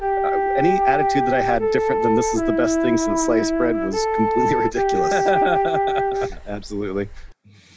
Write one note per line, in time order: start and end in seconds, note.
0.00 1.58 G4
1.59 2.36 A4
2.36 3.92 E4
3.92 4.70 A4
4.74 6.32 G4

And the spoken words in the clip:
uh, any attitude that I had different than this is the best thing since sliced bread was completely ridiculous. Absolutely.